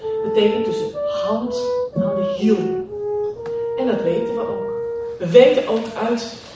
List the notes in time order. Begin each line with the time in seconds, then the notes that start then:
0.00 A4
0.94 D5
1.42 B4
1.92 C#5
2.39 F#4
2.87 G#4
3.35 A#4